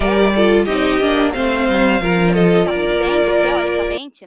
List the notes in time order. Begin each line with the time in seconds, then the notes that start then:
0.00 G3 G4 A#4 D5
0.35 F4 A4
0.65 C4 D#4 G4 D#5
1.00 A#3 D4
1.33 A3 C4 C5 F5
1.69 G3
2.01 F3 F4 A#4
2.33 A4 D#5
2.66 A#3 A#4 D5